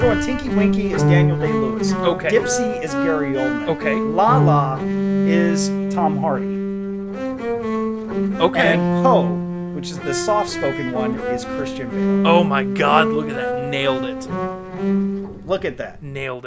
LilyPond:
\new Staff \with { instrumentName = "double bass" } { \time 4/4 \tempo 4 = 126 d'4 g4 d4 a8. g16 | fis4 b4 cis'4 d'4 | a4 d4 g2~ | g2. c'8 ais8 |
a4 g8 c'8 f2~ | f4 f'4 e'4 a8 b8 | c'4 g2 a4 | b4 c'4 fis4 g4 | }